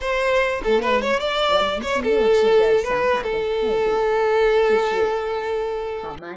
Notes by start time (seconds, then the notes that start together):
0.00 C5
0.63 A4
0.81 B4
1.01 C#5
1.19 D5
1.82 C#5
2.03 A4
2.84 B4
3.23 A4